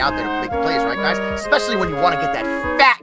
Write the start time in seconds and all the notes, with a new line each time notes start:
0.00 G#3 D#4 C5 G#5
0.21 F#5
0.46 A#3 C#4 C#5 F5
0.94 G3 A#4 D#5
1.40 G#3 G#4 C5
1.89 C#3 C#5 F5
2.36 C#4 E4 G#4 C#5
2.60 B3 D#4